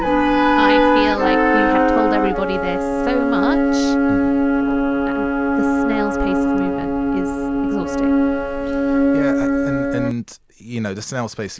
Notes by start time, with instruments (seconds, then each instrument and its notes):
0.00 bassoon B3, clarinet D4, oboe B4, flute G#5
1.15 bassoon C4, clarinet D#4, oboe A4, flute F#5
1.74 oboe G#4
2.32 bassoon C#4, clarinet C#4, flute F5
4.65 bassoon C#3
7.81 bassoon C#4